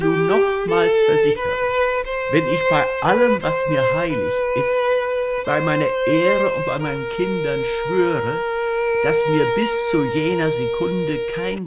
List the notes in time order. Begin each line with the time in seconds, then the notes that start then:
0.00 G4
0.68 A4
1.35 B4
2.05 C5
3.05 B4
3.41 C5
4.08 B4
5.44 C5
6.79 A#4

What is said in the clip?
nun nochmals versichere, wenn ich bei allem, was mir heilig ist, bei meiner Ehre und bei meinen Kindern schwöre, dass mir bis zu jener Sekunde kein